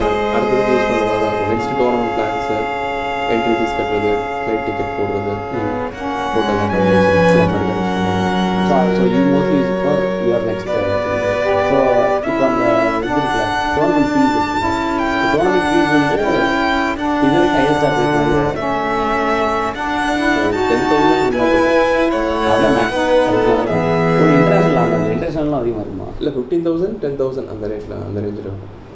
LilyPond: <<
  \new Staff \with { instrumentName = "violin" } { \time 4/4 \tempo 4 = 76 dis''2 f''2~ | f''2.~ f''8 fis''8~ | fis''8 gis''4 fis''2 cis''8~ | cis''4. d''2 e''8~ |
e''8 fis''4 a''4. g''8 fis''8~ | fis''8 g''4 fis''2 e''8~ | e''4 fis''4 a''4 gis''4 | fis''2 e''2 | }
  \new Staff \with { instrumentName = "violin" } { \time 4/4 c''2 cis''2~ | cis''1~ | cis''8 b'4 ais'2~ ais'8~ | ais'4. b'2 a'8~ |
a'1~ | a'1~ | a'2 fis'4 b'4 | cis''4 b'8 a'8 gis'2 | }
  \new Staff \with { instrumentName = "saxophone" } { \time 4/4 gis'1~ | gis'2.~ gis'8 cis'8~ | cis'2.~ cis'8 fis'8~ | fis'2~ fis'8 g'4 e'8~ |
e'8 d'2 e'4 d'8~ | d'8 e'4 d'2 cis'8~ | cis'4 d'8 e'8 fis'4 e'4~ | e'4 dis'4 b2 | }
  \new Staff \with { instrumentName = "cello" } { \time 4/4 gis2 cis'2~ | cis'2. b8 ais8 | gis8 fis8 f8 fis2~ fis8~ | fis4. b2 cis'8~ |
cis'8 d'2 cis'4 d'8~ | d'8 cis'4 d'4 d4 a8~ | a4 d'4 dis'4 e'4 | a4 b4 e2 | }
>>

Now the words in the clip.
அடுத்ததுக்கு யூஸ் பண்ணுற மாதிரி தான் இருக்கும். Next tournament plans entry fees கட்டுறது ஃப்ளைட் டிக்கெட் போடுறது ஹோட்டல் அகாமடேஷன் அந்த மாதிரி தான் யூஸ் பண்ண மாதிரி இருக்கும். So so you mostly use it for your next things so இப்போ அந்த இது இருக்குல்ல டோர்னமெண்ட் ஃபீஸ் இருக்குல்ல. ஸோ டோர்னமெண்ட் ஃபீஸ் வந்து இது வரைக்கும் ஹையஸ்ட்டாக பே பண்ணது எவ்வளோ ஸோ டென் தௌசண்ட் இந்த மாதிரி இருக்கும். அதுதான் மேக்ஸ் அதுக்கு மேலே ஓ இன்டர்நேஷனல் ஆனதில்ல இன்டர்நேஷனல்லாம் அதிகமாக இருக்குமா? இல்லை ஃபிஃப்டீன் தௌசண்ட் டென் தௌசண்ட் அந்த ரேட்டில் அந்த ரேஞ்சில் இருக்கும்.